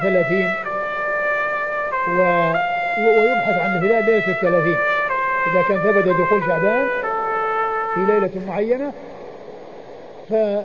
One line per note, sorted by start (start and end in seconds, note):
0.00 0.64 E5
0.64 1.91 D5
1.91 2.53 C5
2.53 3.80 F5
3.80 4.44 E5
4.45 5.09 D5
5.09 5.73 C5
5.74 6.06 D5
6.09 6.40 C5
6.40 7.03 B4
7.03 8.30 A4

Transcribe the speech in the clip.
ثلاثين و ويبحث عن الهلال ليلة الثلاثين. إذا كان ثبت دخول شعبان في ليلة معينة